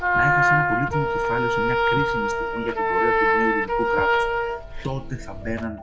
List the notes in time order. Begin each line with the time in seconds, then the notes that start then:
0.00 F4
0.91 A#4
2.75 A4
3.68 A#4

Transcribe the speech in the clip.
να έχασε ένα πολύτιμο κεφάλαιο σε μια κρίσιμη στιγμή για την πορεία του νέου ελληνικού κράτους. Τότε θα μπαίναν